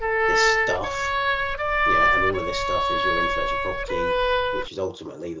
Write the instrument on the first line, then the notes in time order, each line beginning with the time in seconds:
oboe
0.00 A4
0.82 C#5
1.57 D5
2.33 C#5
3.87 B4